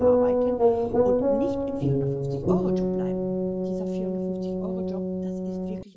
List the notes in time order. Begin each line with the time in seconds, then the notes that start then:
0.00 B3
0.59 A#3
0.93 B3
1.20 C#4
1.81 C#3
2.46 F#3